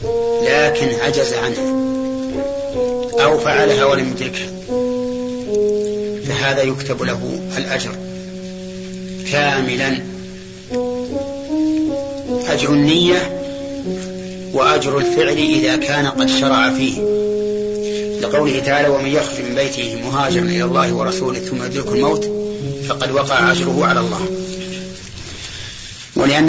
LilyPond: \new Staff \with { instrumentName = "tuba" } { \time 4/4 \tempo 4 = 77 ais2 c'4 cis'8 b8 | ais8 gis8 fis4 b4 gis4 | cis4 fis2.~ | fis4.~ fis16 b8 cis'8 dis'8 cis'8 b16~ |
b8. cis'4 fis4 fis'8 f'8 dis'16~ | dis'16 cis'8 c'4 gis2 cis'16~ | cis'2 f4 fis4 | gis4 cis4 f4 fis4 | }